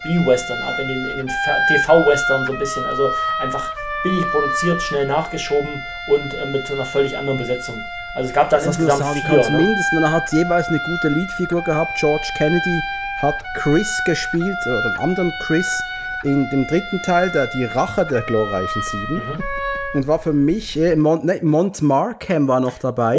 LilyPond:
\new Staff \with { instrumentName = "oboe" } { \time 4/4 \tempo 4 = 96 f''2 g''4 f''4 | dis''2 d''2 | f''1~ | f''2~ f''8 g''4.~ |
g''8 f''2 g''4.~ | g''4. fis''4. f''4 | fis''2 f''2~ | f''4 dis''2 cis''4 | }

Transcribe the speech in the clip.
B-Western ab, in den, in den TV-Western so ein bisschen. Also einfach billig produziert, schnell nachgeschoben und äh, mit einer völlig anderen Besetzung. Also es gab dann das insgesamt sagen vier. Kann, ne? Zumindest, man hat jeweils eine gute Leadfigur gehabt. George Kennedy hat Chris gespielt, oder einen anderen Chris in dem dritten Teil, der die Rache der glorreichen Sieben. Mhm. Und war für mich, äh, Mont, ne, Mont Markham war noch dabei.